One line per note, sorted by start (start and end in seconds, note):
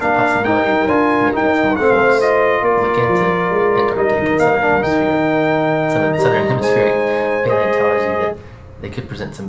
0.00 0.44 A#3
0.00 0.44 D4
0.00 1.76 A#4
0.00 0.44 F5
0.44 0.87 D#4
0.44 0.88 D#4
0.44 0.87 G5
0.87 1.32 D4
0.87 1.32 F4
0.87 1.31 G#5
1.32 1.76 D#4
1.32 1.77 D#4
1.32 1.76 G5
1.76 2.62 A3
1.76 2.21 C4
1.76 2.62 C5
1.76 2.20 F5
2.20 3.96 F4
2.20 2.64 D#5
2.62 3.05 A#3
2.62 6.56 A#4
2.62 3.95 D5
3.08 3.50 F3
3.50 3.93 G#3
3.95 4.17 G3
3.95 4.60 D#4
3.95 4.39 D#5
4.18 4.38 D#3
4.38 4.82 A#3
4.38 4.82 F5
4.60 4.81 D4
4.81 6.14 D#3
4.81 7.44 D#4
4.81 6.13 G5
6.13 6.58 G3
6.13 6.56 A#5
6.58 8.33 G#3
6.58 8.34 C5
6.58 7.48 G#5
7.48 8.36 G#4
7.48 8.36 D#5